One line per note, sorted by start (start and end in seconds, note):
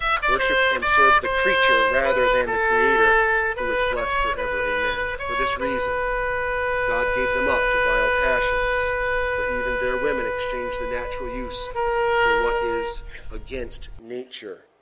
0.00 0.18 E5
0.21 0.38 D5
0.38 0.79 C5
0.81 1.21 D5
1.23 2.03 C5
2.03 2.44 B4
2.46 3.56 A4
3.56 3.96 B4
3.96 4.36 C#5
4.37 5.18 B4
5.18 5.59 C#5
5.59 11.74 B4
11.74 12.95 A#4